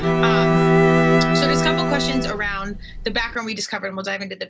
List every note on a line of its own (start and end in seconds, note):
0.00 2.31 E3
0.00 2.35 B3
0.00 2.31 G4
0.00 2.33 E5